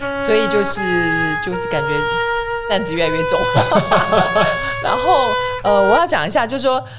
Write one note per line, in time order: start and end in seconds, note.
0.00 0.74 C#4
0.75 1.50 G#4
1.50 2.99 A#4
2.99 3.74 B4
3.74 4.86 C#5
4.86 5.61 B4
5.65 6.01 A#4